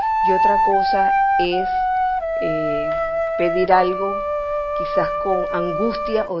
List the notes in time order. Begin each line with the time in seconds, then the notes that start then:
0.00 A5
0.72 G5
1.50 F#5
2.20 E5
3.69 D5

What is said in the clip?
y otra cosa es eh, pedir algo quizás con angustia o